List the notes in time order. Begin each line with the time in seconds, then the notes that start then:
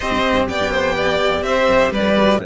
0.00 C4 G4 C5 D#5
0.48 B3 D5 G5
0.70 C5
0.96 D5
1.42 C4 C5 E5
1.91 G3 B4 D5
2.20 F#4